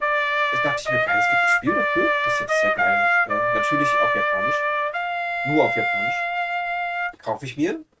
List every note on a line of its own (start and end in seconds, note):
0.00 0.83 D5
0.85 1.07 D#5
1.07 1.62 F5
1.66 2.48 D5
2.48 2.75 D#5
2.77 3.29 F5
3.29 4.93 D5
4.93 7.13 F5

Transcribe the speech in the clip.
jetzt dachte ich mir, geil, es gibt ein Spiel dafür. Das ist ja, das ist ja geil. Äh, natürlich auf Japanisch. Nur auf Japanisch. Kaufe ich mir.